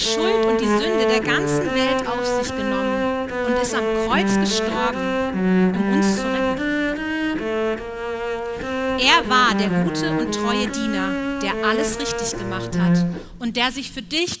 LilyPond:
\new Staff \with { instrumentName = "cello" } { \time 4/4 \tempo 4 = 146 a4. gis8 a4 d4 | c'4 b4 c'2 | b4 a4 g4 a8 b8 | c'4 fis4 g4 c'4 |
d'4 dis'4 a4 ais4~ | ais4 c'4 ais8 gis8 g8 f8 | dis4 gis4 cis'2 | a4 ais4 ais,4 f4 | }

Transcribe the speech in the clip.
Schuld und die Sünde der ganzen Welt auf sich genommen und ist am Kreuz gestorben, um uns zu retten. Er war der gute und treue Diener, der alles richtig gemacht hat und der sich für dich